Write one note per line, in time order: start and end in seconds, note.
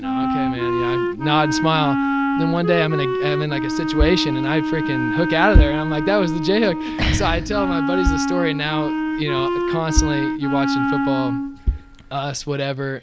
0.00 0.56 C4
0.56 1.14 F4
1.17 1.72 D#4
1.72 2.58 C#4
2.60 2.87 G#4
2.87 3.44 F#4
3.46 7.48 D#4
7.48 8.63 C#4
8.65 9.23 D#4
9.24 9.81 F4
9.83 10.38 D#4
10.38 11.53 C#4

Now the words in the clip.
know, okay, man. You know, I nod and smile. then one day I'm in a I'm in like a situation and I freaking hook out of there and I'm like that was the J hook. so I tell my buddies the story and now you know constantly you're watching football us, whatever,